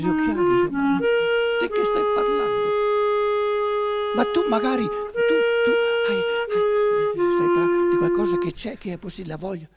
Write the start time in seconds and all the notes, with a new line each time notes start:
0.00 D#4
0.34 F4
0.69 C#4
0.99 A#4
1.69 G#4
5.14 A#4
6.47 G#4
7.15 F4